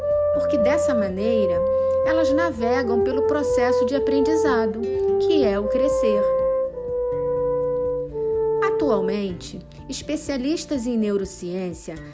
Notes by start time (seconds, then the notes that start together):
0.00 D5
1.15 C5
2.57 B4
2.83 G4
3.09 A4
3.37 B4
3.91 A4
4.77 G4
5.61 C5
6.73 B4
8.11 A4